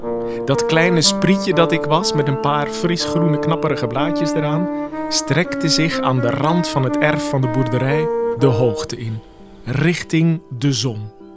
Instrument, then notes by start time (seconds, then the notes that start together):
bassoon
0.00 A#2
0.52 A#3
1.02 G3
1.48 D3
1.98 A3
2.97 D3
3.95 D4
4.90 D#4
5.43 C#4
5.89 C4
6.15 C#4
6.40 D#4
6.87 D4
7.41 D#4
7.88 A#3
8.38 D#3